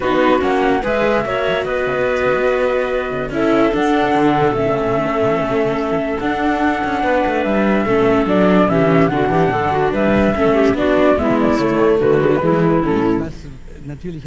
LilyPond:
<<
  \new Staff \with { instrumentName = "flute" } { \time 4/4 \tempo 4 = 145 b'4 fis''4 e''2 | dis''1 | e''4 fis''2 e''4~ | e''2. fis''4~ |
fis''2 e''2 | d''4 e''4 fis''2 | e''2 d''4 e''8 d''8 | cis''4 b'2 a'4 | }
  \new Staff \with { instrumentName = "clarinet" } { \time 4/4 fis'2 b'4 cis''4 | b'1 | a'1~ | a'1~ |
a'4 b'2 a'4~ | a'4 g'4 fis'8 g'8 a'8 fis'8 | b'4 a'8 g'8 fis'4 e'4~ | e'4 fis'4 e'2 | }
  \new Staff \with { instrumentName = "viola" } { \time 4/4 dis'4 cis'4 gis'4 fis'4~ | fis'1 | e'4 d'2 cis'4~ | cis'2. d'4~ |
d'2. cis'4 | d'4 cis'4 d'2~ | d'4 cis'4 d'4 b4 | a4. gis16 fis16 gis4 cis'4 | }
  \new Staff \with { instrumentName = "cello" } { \time 4/4 b4 ais4 gis4 ais4 | b1 | cis'4 d'4 d4 a4~ | a2. d'4~ |
d'8 cis'8 b8 a8 g4 a4 | fis4 e4 d8 e8 d4 | g4 a4 b4 gis4 | a4 d4 e4 a,4 | }
>>